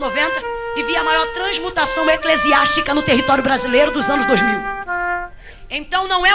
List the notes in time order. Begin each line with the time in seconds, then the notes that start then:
0.00 C5
0.41 A#4
1.76 C5
2.20 D5
2.86 C5
3.54 B4
3.98 G4
4.86 F4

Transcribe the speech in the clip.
90 e vi a maior transmutação eclesiástica no território brasileiro dos anos 2000. Então não é